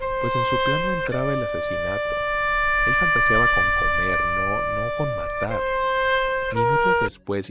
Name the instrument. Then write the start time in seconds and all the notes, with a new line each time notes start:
oboe
0.00 C5
1.11 D5
5.49 C5
6.54 A#4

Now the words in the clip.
pues en su plan no entraba el asesinato. Él fantaseaba con comer, no, no con matar. Minutos después,